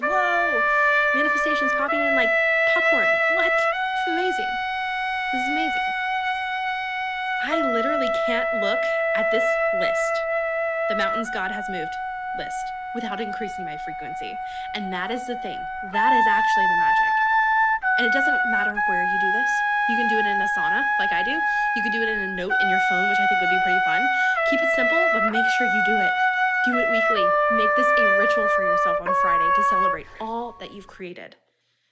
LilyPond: \new Staff \with { instrumentName = "trumpet" } { \time 4/4 \tempo 4 = 64 d''2 e''2 | fis''1 | e''1 | fis''1~ |
fis''4 a''2 fis''4 | gis''1 | fis''2 e''4 fis''4~ | fis''8 e''8 d''2 cis''4 | }